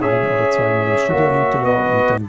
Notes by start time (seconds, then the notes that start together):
0.00 C#4 G#4 C#5 E5
1.09 A#3 F#4
1.63 B3 B4 D#5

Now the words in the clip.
ein- oder zweimal im Studio läuten lassen und dann